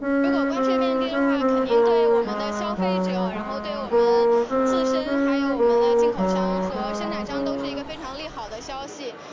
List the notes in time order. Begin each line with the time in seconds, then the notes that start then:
0.00 C#4
0.54 C4
1.10 C#4
1.38 C4
1.68 A#3
2.24 G#3
2.76 F#3
3.32 G#3
3.90 A#3
4.49 C4
5.04 C#4
5.57 A#3
6.17 F#3
6.73 G#3
7.26 C#3